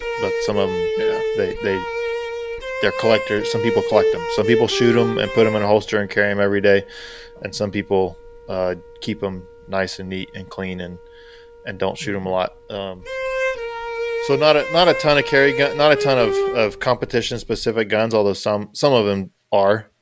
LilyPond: \new Staff \with { instrumentName = "violin" } { \time 4/4 \tempo 4 = 115 ais'4 a'2 ais'4~ | ais'4 c''4. ais'4 a'8 | ais'8 a'8 g'4 c''4 ais'4~ | ais'1~ |
ais'1~ | ais'1~ | ais'4 c''4 ais'2 | c''4 ais'4. gis'8 g'4 | }